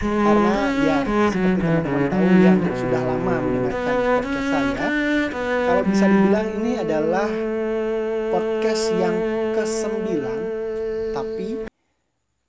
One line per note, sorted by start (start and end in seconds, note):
0.01 0.54 G#3
0.54 1.05 C#4
1.05 1.32 G#3
1.33 1.60 F#3
1.61 1.84 E3
1.84 2.10 C#3
2.10 2.63 F#3
2.69 3.70 B2
3.70 4.23 B3
4.23 4.76 C#4
4.78 5.31 D4
5.32 5.83 B3
5.83 6.36 G3
6.36 11.67 A3